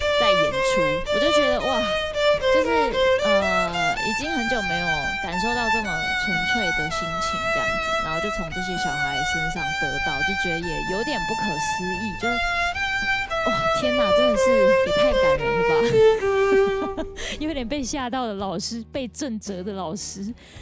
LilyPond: \new Staff \with { instrumentName = "violin" } { \time 4/4 \tempo 4 = 113 d''4 c''4 d''4 dis''4 | d''8 c''8 ais'8 c''8 d''8 e''8 f''8 a''8 | g''2 a''4 fis''4~ | fis''4 e''2. |
fis''2 g''2 | a''2. f''4 | g''4 e''4 d''4 c''4 | d''8 c''8 ais'4 a'8 g'4. | }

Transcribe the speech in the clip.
在演出，我就觉得哇，就是呃，已经很久没有感受到这么纯粹的心情这样子，然后就从这些小孩身上得到，就觉得也有点不可思议，就是哇，天哪，真的是也太感人了吧！有点被吓到的老师，被震折的老师，